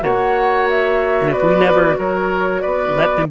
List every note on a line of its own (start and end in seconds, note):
0.00 1.32 A#3
0.00 3.25 F#4
0.00 1.31 C#5
0.00 0.67 F#5
0.69 1.32 E5
1.31 1.98 B3
1.31 1.96 B4
1.31 1.97 D5
1.98 2.63 F#3
1.98 2.62 A#4
1.98 2.61 C#5
2.61 3.25 B3
2.61 3.25 B4
2.61 3.25 D5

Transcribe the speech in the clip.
Him. And if we never let them